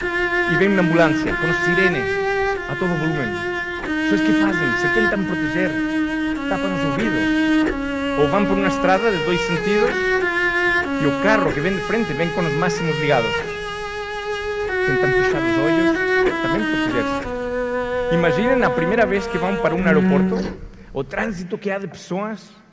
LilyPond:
\new Staff \with { instrumentName = "cello" } { \time 4/4 \tempo 4 = 94 f'4 dis'4 f'4 g'4 | f'2 dis'4 f'4 | dis'2 cis'4 dis'4 | cis'2 ais'4 gis'8 fis'8 |
f'4 cis'4 gis'2 | ais'4 gis'2 fis'4 | e'4 fis'8 e'8 dis'8 cis'8 b4~ | b2 ais4 fis4 | }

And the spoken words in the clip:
e vem uma ambulância com sirene a todo volume. Vocês que fazem? Se tentam proteger, tapam os ouvidos. Ou vão por uma estrada de dois sentidos e o carro que vem de frente vem com os máximos ligados. Tentam fechar os olhos, também proteger-se. Imaginem a primeira vez que vão para um aeroporto, o trânsito que há de pessoas,